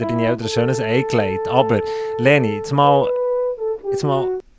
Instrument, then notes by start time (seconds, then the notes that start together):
horn
0.00 E4
0.40 A4
2.83 B4
3.57 A4
3.83 G4
4.00 F#4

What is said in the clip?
er deine Eltern ein schönes Ei gelegt. Aber, Lenny, jetzt mal, jetzt mal